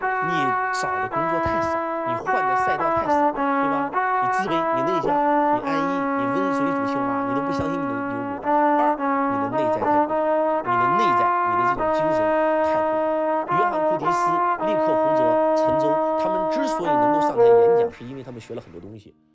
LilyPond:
\new Staff \with { instrumentName = "trombone" } { \time 4/4 \tempo 4 = 107 fis'2 e'2 | fis'4 e'8 d'8 cis'4 fis'4 | e'4 d'4 cis'2~ | cis'2. d'4 |
cis'4 dis'8 d'8 dis'4 f'4~ | f'4 dis'2. | f'8 dis'8 f'4 dis'2~ | dis'2 d'4 ais4 | }